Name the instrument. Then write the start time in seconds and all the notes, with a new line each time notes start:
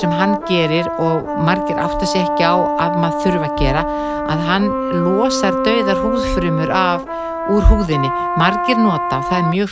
trombone
0.00 D4
0.41 E4
1.24 D4
4.59 C4
7.05 E4
7.90 F4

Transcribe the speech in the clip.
sem hann gerir og margir átt að sé ekki á að maður þurfa að gera að hann losar dauðar húðfrumur af úr húðinni. Margir nota það er mjög